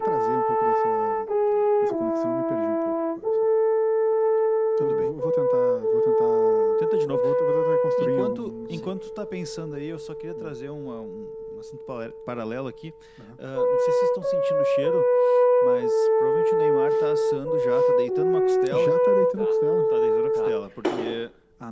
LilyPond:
\new Staff \with { instrumentName = "horn" } { \time 4/4 \tempo 4 = 93 a'2 gis'4 e'4~ | e'4 a'2. | b'4 a'2 b'4~ | b'4 a'2.~ |
a'1~ | a'4 b'4 cis''4 b'4~ | b'8 a'2~ a'8 b'4 | fis'4 b'4 a'2 | }